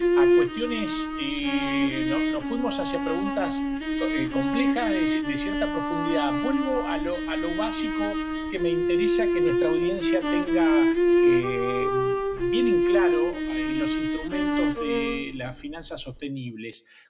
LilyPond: \new Staff \with { instrumentName = "viola" } { \time 4/4 \tempo 4 = 126 f'4 dis'2 cis'4 | dis'4 cis'2. | dis'4 cis'4 dis'4 d'4~ | d'2. dis'4~ |
dis'2 f'2~ | f'4 e'8 d'8 e'4 f'4 | g'2 f'2 | dis'2 d'4 ais4 | }